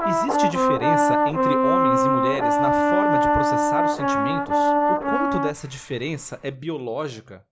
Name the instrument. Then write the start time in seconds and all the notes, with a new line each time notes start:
trombone
0.00 E4
0.32 D4
0.53 C4
0.80 D4
1.33 C4
2.39 D4
3.97 C#4
4.48 D4
5.01 C#4